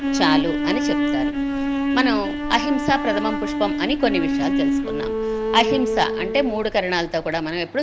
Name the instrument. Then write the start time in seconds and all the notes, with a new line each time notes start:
viola
0.00 C#4
0.45 D4
1.33 C#4
2.23 D4
3.99 C#4
4.84 A3